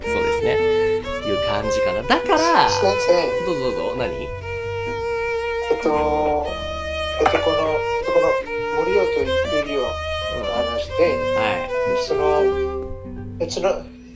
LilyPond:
\new Staff \with { instrumentName = "violin" } { \time 4/4 \tempo 4 = 149 ais'4 a'4. cis''8 d''4 | c''4 b'2.~ | b'2. ais'4~ | ais'1 |
dis''2 d''4 ais'4 | c''4 ais'2 c''8 d''8 | dis''2 d''4 c''4~ | c''4 b'4 g'2 | }